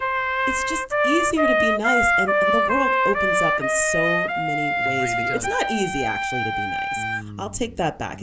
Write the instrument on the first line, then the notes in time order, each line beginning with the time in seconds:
trumpet
0.00 C5
0.90 D5
1.36 D#5
1.83 F5
2.26 D5
2.69 C5
3.14 D5
3.60 D#5
4.28 F5
5.43 G5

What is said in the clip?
It's just easier to be nice, and, and the world opens up in so many ways. really for you. It's not easy, actually, to be nice. I'll take that back.